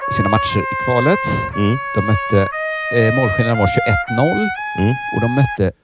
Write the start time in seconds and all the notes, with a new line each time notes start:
0.00 C#5
0.48 C5
1.52 C#5
2.51 D#5
3.53 F5
4.06 F#5
4.55 G#5